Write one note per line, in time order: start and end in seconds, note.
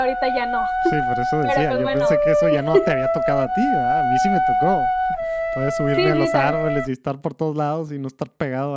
0.00 1.71 F#5
1.73 2.59 D5
2.59 3.44 E5
3.44 5.15 F#5
5.15 6.87 E5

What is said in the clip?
Ahorita ya no. Sí, por eso decía, pues, yo bueno. pensé que eso ya no te había tocado a ti, ¿verdad? A mí sí me tocó. Todavía subirme Sí, a los árboles y estar por todos lados y no estar pegado